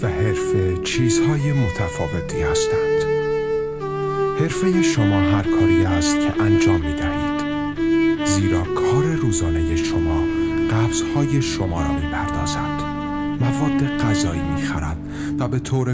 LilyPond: \new Staff \with { instrumentName = "viola" } { \time 4/4 \tempo 4 = 130 fis'2 e'4 b'4~ | b'4 a'2.~ | a'16 g'4. fis'8 e'8 d'4 e'16~ | e'8. d'4 e'4 d'4~ d'16~ |
d'8. e'4 d'8 e'8 fis'4 e'16~ | e'1~ | e'4. cis'8 d'2~ | d'4 cis'4 d'4 cis'4 | }